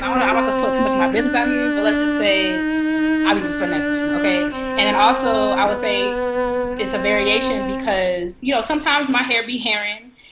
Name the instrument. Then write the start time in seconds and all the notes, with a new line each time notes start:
cello
0.00 C4
1.14 D4
2.24 D#4
3.39 D4
4.51 C4
5.67 B3
6.77 C4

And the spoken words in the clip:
I don't. I'm not gonna put too much of my business out here, but let's just say I be finessing, okay? And then also, I would say it's a variation because you know sometimes my hair be herring,